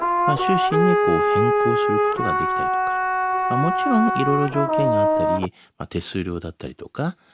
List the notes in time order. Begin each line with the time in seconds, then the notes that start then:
0.00 F4
0.37 F#4
0.71 G#4
2.17 F#4
4.52 E4
4.68 D#4